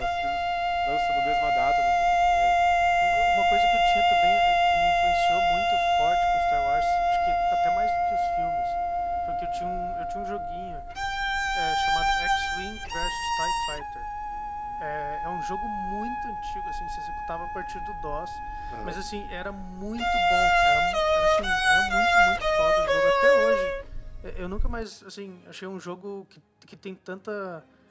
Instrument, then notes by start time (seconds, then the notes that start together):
violin
0.00 F5
10.94 G5
12.89 A#5
13.79 G#5
19.99 F5
20.93 D#5
21.43 F#5
21.90 F5
22.40 D#5
22.87 C#5